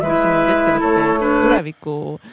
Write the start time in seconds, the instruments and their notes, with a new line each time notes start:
0.00 bassoon G#3, clarinet E4, oboe B4, flute E5
0.79 bassoon A3, oboe A4, flute C#5
1.20 clarinet D4, oboe B4